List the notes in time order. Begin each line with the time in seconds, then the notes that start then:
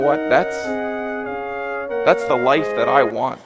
0.00 D#4 A#4 D#5 F#5
0.32 C#4
0.64 C4 G#4
1.24 C#4 C#5 F5
1.88 A#3 A#4 F#5
2.20 F5
2.50 G#3 G#4 C5 D#5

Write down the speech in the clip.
what? That's, that's the life that I want